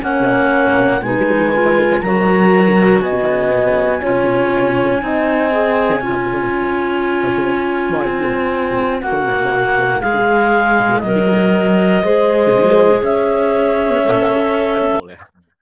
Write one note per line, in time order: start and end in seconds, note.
0.00 1.01 A#3
0.00 1.00 C#4
0.00 1.02 C#5
0.00 1.02 F#5
1.01 2.01 G#3
1.01 1.53 D#4
1.01 2.02 B4
1.01 2.01 G#5
1.53 2.03 F4
2.01 3.01 F#3
2.01 4.02 F#4
2.01 3.02 A#4
2.01 3.00 A#5
3.00 4.01 B3
3.00 4.00 D#5
3.00 9.00 G#5
4.00 5.02 C#4
4.00 4.99 F4
4.00 5.00 C#5
4.99 6.00 C4
4.99 5.49 D#4
4.99 6.03 D#5
5.51 6.01 G#4
6.00 8.00 C#4
6.00 9.02 F4
6.00 12.03 C#5
8.03 9.02 C4
9.01 10.02 A#3
9.01 10.00 F#4
9.01 10.01 F#5
10.00 11.02 G#3
10.00 11.00 G#4
10.00 11.00 F5
11.00 12.02 F#3
11.00 12.04 A#4
11.00 13.00 D#5
12.03 13.02 G#3
12.03 14.03 G#4
12.03 13.01 C5
13.01 15.00 C#4
13.01 15.00 C#5
13.01 15.00 E5
14.03 15.00 A4